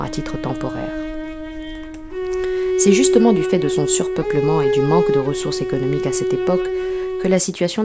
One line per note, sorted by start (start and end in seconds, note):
0.02 2.11 D#4
2.11 4.21 F#4
4.21 5.26 G#4
5.26 7.37 F#4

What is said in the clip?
à titre temporaire. C'est justement du fait de son surpeuplement et du manque de ressources économiques à cette époque que la situation